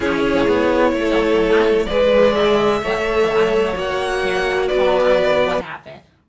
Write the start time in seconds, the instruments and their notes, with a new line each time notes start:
0.00 cello C#4, viola E4, violin G#4 C#5
0.47 cello B3
0.93 cello A3, violin A4
1.85 cello G#3, viola G#4, violin B4 D5
2.35 violin E5
2.81 cello A3, viola A4, violin C#5
3.73 cello A#3, viola F#4, violin F#5
4.68 cello B3, violin B4 D5